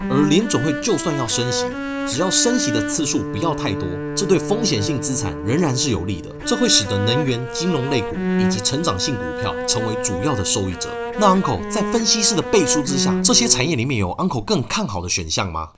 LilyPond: \new Staff \with { instrumentName = "cello" } { \time 4/4 \tempo 4 = 140 g4 d'4 e'4 b4 | cis'4 d'2 d4~ | d1~ | d2. d'4 |
b4 ais2 fis4 | b1~ | b4 ais4 b8 ais8 gis4 | ais4 b4 fis4 b,4 | }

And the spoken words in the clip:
而联总会就算要升息，只要升息的次数不要太多，这对风险性资产仍然是有利的。这会使得能源、金融类股以及成长性股票成为主要的受益者。那 Uncle 在分析师的背书之下，这些产业里面有 Uncle 更看好的选项吗？